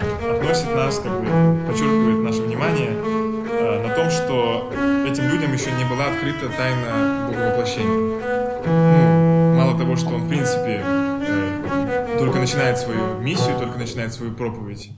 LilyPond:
\new Staff \with { instrumentName = "double bass" } { \time 4/4 \tempo 4 = 139 gis8 ais8 b8 ais8 gis8 fis8 e4 | a2 gis4 a4 | ais4 b2 cis'4 | d'4 dis'4 e'4 dis'4 |
cis'4 b4 a4 b4 | e1 | b4 cis'4 d'4 cis'8 b8 | ais8 fis8 b4 fis4 b,4 | }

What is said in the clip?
относит нас, как бы подчеркивает наше внимание на том, что этим людям еще не была открыта тайна Боговоплощения. Ну, мало того, что он, в принципе, э, только начинает свою миссию, только начинает свою проповедь,